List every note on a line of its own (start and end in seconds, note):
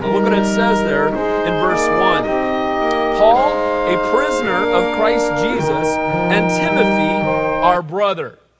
0.00 1.12 G3
0.00 4.45 D#4
0.00 1.11 A#4
0.00 1.13 A#4
1.13 1.69 G#3
1.13 2.24 G#4
1.13 1.68 C5
1.68 2.25 A#3
1.68 2.22 D5
2.22 2.80 C4
2.22 3.34 G4
2.22 3.34 D#5
2.80 3.33 A#3
3.33 4.44 G#3
3.33 4.45 C5
3.33 5.57 F5
4.45 5.57 A#3
4.45 5.57 D4
4.45 7.23 A#4
5.57 6.11 D#3
5.57 7.77 D#4
5.57 7.77 G5
6.11 6.66 F3
6.68 7.21 G3
7.21 7.77 D#3
7.21 7.77 C5